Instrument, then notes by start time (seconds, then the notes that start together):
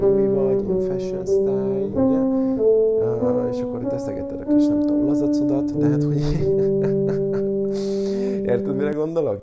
tuba
0.00 G3
0.66 F#3
1.26 G3
1.95 C4
2.57 A3
3.19 B3
3.82 C#4
4.46 D4
5.74 D3
6.38 G3